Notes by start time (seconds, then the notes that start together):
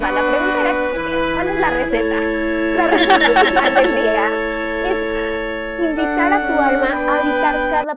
0.00 B3 D4 F#4 B4
0.93 E3 E4 B4
1.44 G#4
1.89 A3 A4 C#5
5.94 D4 F#5
6.40 C#4
6.88 B3 B4 G5